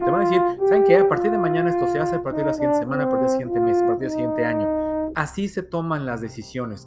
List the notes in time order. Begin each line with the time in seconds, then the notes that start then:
0.00 F4
0.57 G4
1.11 F4
2.30 D#4
2.57 D4
2.87 C4
3.44 F4
3.99 D#4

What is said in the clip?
Te van a decir, ¿saben qué? A partir de mañana esto se hace, a partir de la siguiente semana, a partir del siguiente mes, a partir del siguiente año. Así se toman las decisiones.